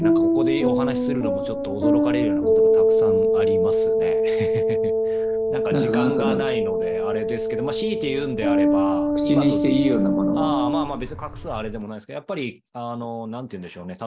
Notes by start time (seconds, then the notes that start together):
0.00 E4
0.60 B3
1.20 C#4
1.81 D4
2.41 A3
8.41 D4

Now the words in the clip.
なんかここでお話しするのもちょっと驚かれるようなことがたくさんありますね。なんか時間がないのであれですけど、まあ強いて言うんであれば、口にしていいようなものは？ああ、まあまあ別に隠すはあれでもないですけど、やっぱり、あの、なんて言うんでしょうね。